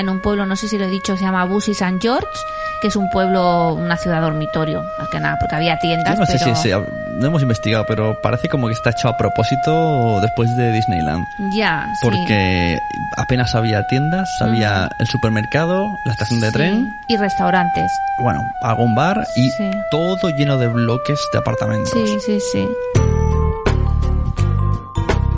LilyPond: \new Staff \with { instrumentName = "flute" } { \time 4/4 \tempo 4 = 81 cis''2. dis''4 | f''4 dis''2 f''4~ | f''4 dis''2. | f''2 fis''4 gis''4~ |
gis''2 fis''2 | gis''2. g''4~ | g''4 fis''4 e''2 | d''4 c''4 b'4 a'4 | }